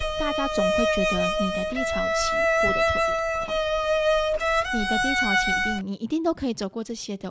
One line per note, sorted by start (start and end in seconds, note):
0.00 1.74 D#5
1.75 3.48 E5
3.48 4.35 D#5
4.40 4.64 E5
4.64 5.81 F#5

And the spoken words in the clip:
大家总会觉得你的低潮期过得特别的快。你的低潮期一定，你一定都可以走过这些的。